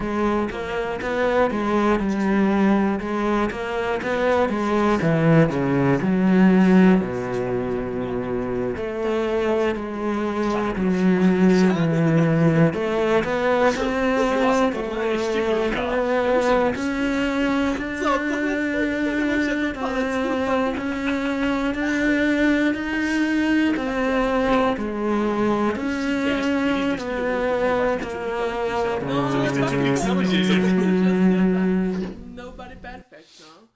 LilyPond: \new Staff \with { instrumentName = "cello" } { \time 4/4 \tempo 4 = 60 gis8 ais8 b8 gis8 g4 gis8 ais8 | b8 gis8 e8 cis8 fis4 b,4~ | b,8. a4 gis4 fis4 e16~ | e8. a8 b8 c'4 a4 b16~ |
b8. cis'4 d'2 c'16~ | c'8. cis'4 d'4 dis'4 c'16~ | c'8. gis4 cis'4~ cis'16 b4 | ais4 cis4 fis2 | }